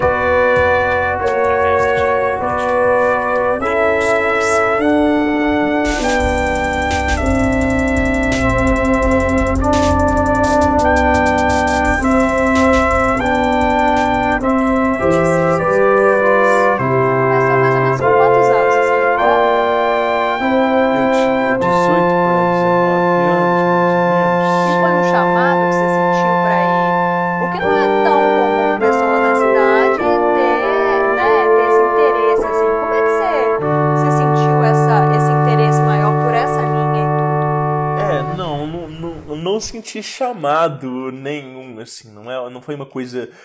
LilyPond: <<
  \new Staff \with { instrumentName = "trumpet" } { \time 4/4 \tempo 4 = 50 d''4 cis''4 d''4 e''4 | fis''4 g''4 e''2 | d''4 g''4 e''4 g''4 | e''4 d''4 c''4 f''4 |
g''2 a''2~ | a''2. g''4 | f''8 e''8 d''2 cis''4 | d''1 | }
  \new Staff \with { instrumentName = "horn" } { \time 4/4 b'4 cis''4 b'4 a'4~ | a'4 g'2.~ | g'1~ | g'8 c''8 b'4 g'4 c''4 |
d''4 c''2.~ | c''2. ais'4 | a'8 g'8 f'8 g'8 a'2~ | a'1 | }
  \new Staff \with { instrumentName = "trombone" } { \time 4/4 fis'2. e'4 | d'2. c'4 | d'2 c'4 d'4 | c'8 g'4 f'8 e'4 f'4~ |
f'4 e'4 f'2~ | f'2. d'4 | c'4 d'8 e'8 f'4 e'4 | fis'1 | }
  \new Staff \with { instrumentName = "tuba" } { \time 4/4 b4 ais4 b4 cis'4 | d'4 b4 c'2~ | c'4 b4 c'4 b4 | c'8 e8 g4 c4 a4 |
ais4 c'4 f2~ | f2. g4 | a4 ais4 a2 | d1 | }
>>